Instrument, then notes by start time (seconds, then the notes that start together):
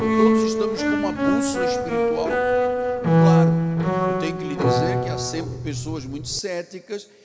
double bass
0.00 A3
0.77 D4
1.15 C#4
1.53 B3
1.88 A#3
2.28 B3
3.05 E3
3.83 F#3
4.62 B2